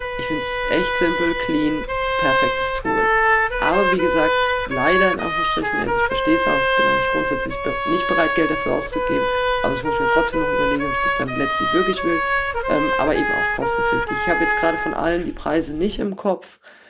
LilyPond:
\new Staff \with { instrumentName = "oboe" } { \time 4/4 \tempo 4 = 128 b'1 | c''2 a'4. b'8 | c''8 b'4. cis''4 dis''4 | gis'8 ais'8 c''2. |
cis''2. b'4~ | b'4 ais'4 b'4 cis''4 | dis''4. cis''4~ cis''16 ais'16 c''4 | gis'4 ais'4 gis'2 | }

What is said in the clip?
ich finde es echt simpel, clean, perfektes Tool. Aber wie gesagt, leider in Anführungsstrichen, also ich verstehe es auch, ich bin auch nicht grundsätzlich be nicht bereit, Geld dafür auszugeben, aber das muss ich mir trotzdem noch überlegen, ob ich das dann letztlich wirklich will, ähm, aber eben auch kostenpflichtig. Ich habe jetzt gerade von allen die Preise nicht im Kopf.